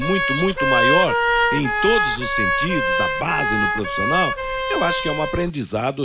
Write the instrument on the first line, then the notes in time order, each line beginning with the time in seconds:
oboe
0.00 C#5
0.56 C5
1.06 A#4
1.63 G#4
2.20 C#5
2.68 C5
3.27 G#4
3.83 C#5
4.36 C5